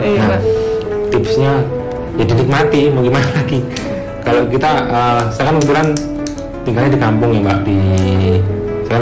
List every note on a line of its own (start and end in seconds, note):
0.00 0.19 C#4
0.23 0.41 B3
0.41 0.83 A3
0.84 1.25 G#3
1.25 1.67 A3
1.68 2.10 B3
2.10 2.52 E3
2.55 2.96 A3
2.96 3.81 B3
3.82 4.23 C#4
4.23 4.44 D4
4.44 4.65 C#4
4.66 5.06 B3
5.06 5.49 C#4
5.51 6.34 D4
6.34 6.76 C#4
6.76 7.82 D4
7.85 8.02 C#4
8.02 8.22 B3
8.22 8.43 A3
8.47 8.88 G#3